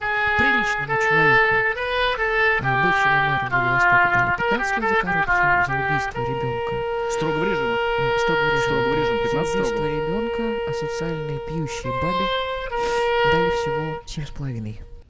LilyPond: \new Staff \with { instrumentName = "oboe" } { \time 4/4 \tempo 4 = 137 gis'2 a'2 | b'4 a'4 g'2 | f'2 ais'8 g'8 a'8 g'8 | f'4 g'4 ais'2~ |
ais'1~ | ais'1~ | ais'2. c''4~ | c''4 ais'2. | }